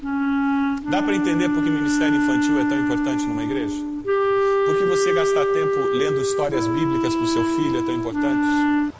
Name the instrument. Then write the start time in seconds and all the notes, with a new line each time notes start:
clarinet
0.00 C#4
0.82 D4
4.04 G4
6.49 E4
8.10 D4